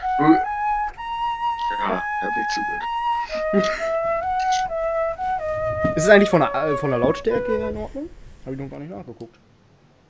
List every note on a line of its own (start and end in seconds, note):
0.00 0.43 F#5
0.43 0.90 G#5
0.97 1.89 A#5
1.89 2.80 G#5
2.80 3.26 A#5
3.29 3.76 D#5
3.78 4.21 E5
4.21 4.68 F#5
4.68 5.15 E5
5.16 5.38 F#5
5.38 6.30 D#5
6.30 7.24 C#5
7.28 7.75 B4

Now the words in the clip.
nur... Ja, hab nicht zugehört. Ist es eigentlich von der, äh, von der Lautstärke her in Ordnung? Habe ich noch gar nicht nachgeguckt.